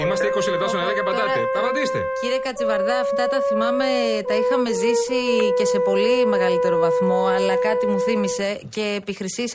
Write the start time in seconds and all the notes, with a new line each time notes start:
0.00 C5
2.55 C#5
4.24 B4
4.67 A#4
5.06 B4